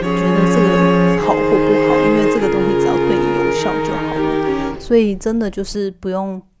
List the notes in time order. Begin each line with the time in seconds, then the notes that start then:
0.00 F3 C#4 G#4 C#5
1.19 D#3 D#4 C5
2.39 C#3 F4 A#4
3.54 D#3 D#4
4.16 G4
4.45 C#4